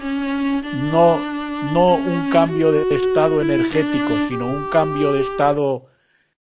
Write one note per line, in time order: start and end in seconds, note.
0.00 0.62 C#4
0.62 1.86 D4
1.87 2.49 C#4
2.49 3.40 F#4
3.40 3.71 E4
3.72 4.30 D4
4.30 5.53 G4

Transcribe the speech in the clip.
no, no un cambio de estado energético, sino un cambio de estado